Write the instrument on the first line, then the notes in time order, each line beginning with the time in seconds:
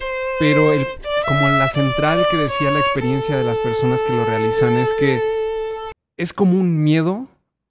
violin
0.00 C5
1.03 D5
1.23 E5
1.74 D5
2.47 C#5
3.00 A4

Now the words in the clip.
pero el, como la central que decía la experiencia de las personas que lo realizan es que es como un miedo